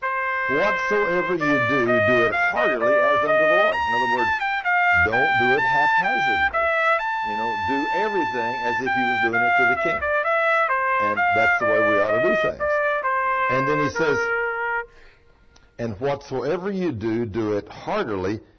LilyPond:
\new Staff \with { instrumentName = "trumpet" } { \time 4/4 \tempo 4 = 129 c''2. d''4 | dis''4 f''8 dis''8 d''4 dis''4 | ais''4 a''8 g''8 f''4 g''4 | a''4 g''4 e''4 a''4~ |
a''2. g''4 | f''4 e''8 d''8 e''4 c''4 | f''4 d''4 dis''4 d''4 | c''2 ais'2 | }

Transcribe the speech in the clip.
whatsoever you do, do it heartily as unto the Lord. In other words, don't do it haphazardly. You know, do everything as if you was doing it to the king. And that's the way we ought to do things. Amen. And then he says, and whatsoever you do, do it heartily